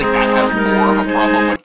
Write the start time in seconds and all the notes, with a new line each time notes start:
0.00 G#3 C4 D#4 G#4
0.51 G3 D#4 A#4
1.04 G#3 G#4 C5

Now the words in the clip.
like that has more of a problem with